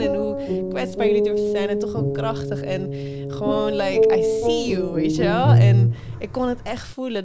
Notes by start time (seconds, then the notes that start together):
0.00 C#4
0.47 F#3
0.96 G#3
1.96 C#3
3.45 C#4
3.93 A3
4.42 A#3
4.68 F#3
4.92 D#3
5.18 F3
5.43 A#2